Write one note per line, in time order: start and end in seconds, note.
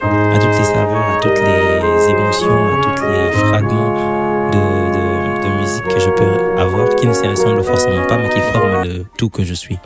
0.00 0.61 G#2
0.00 2.41 D#4
0.00 1.22 G#4
0.00 0.90 C5
0.61 1.21 G#3
0.92 1.21 C#5
1.21 1.81 G3
1.21 1.80 A#4
1.21 1.81 D#5
1.80 2.10 G#3
1.80 3.00 G#4
1.80 2.40 C5
2.10 2.39 F#3
2.39 2.69 F3
2.39 2.71 G#3
2.39 3.00 C#5
2.71 3.01 C#3
2.71 3.31 C#4
3.00 3.31 G#3
3.00 3.28 F#4
3.00 3.60 D#5
3.28 3.59 G#2
3.28 3.60 C4
3.28 3.58 D#4
3.59 5.84 C#3
3.59 5.82 G#3
3.59 5.86 F4
3.59 7.66 C#5
5.82 6.14 F#3
5.82 6.72 A#3
5.82 8.54 F#4
6.16 6.46 F3
6.47 6.73 F#3
6.73 7.03 G#3
6.73 7.03 B3
7.03 7.33 A#3
7.03 7.33 C#4
7.36 7.66 F#3
7.36 7.64 A#3
7.64 7.94 B3
7.64 8.57 B3
7.64 8.83 D#5
7.94 8.24 C#4
8.26 8.54 D#4
8.54 8.83 A#3
8.54 8.69 F4
8.54 8.69 G#4
8.71 8.83 F#4
8.71 8.83 A#4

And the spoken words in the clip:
à toutes les saveurs, à toutes les émotions, à tous les fragments de, de, de musique que je peux avoir qui ne se ressemblent forcément pas, mais qui forment le tout que je suis.